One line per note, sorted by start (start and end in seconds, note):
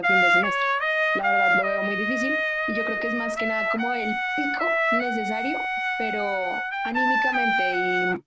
0.02 0.42 F5
0.42 0.80 C#5
0.80 1.20 D#5
1.23 1.63 F5
1.63 3.35 D#5
3.35 3.76 E5
3.78 4.59 F#5
4.59 5.00 E5
5.00 6.71 F#5
6.71 6.92 G5
6.94 7.33 A5
7.33 7.73 G5
7.73 8.14 F#5